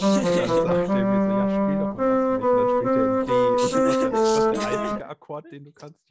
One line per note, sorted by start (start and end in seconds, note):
0.00 0.22 G3
0.22 0.43 F3
0.47 0.65 E3
0.65 0.87 F3
0.87 1.94 G3
1.97 2.40 C4
2.40 2.82 B3
2.82 3.26 C4
3.26 3.69 B3
3.71 4.10 C4
4.10 4.54 A3
4.55 4.98 G#3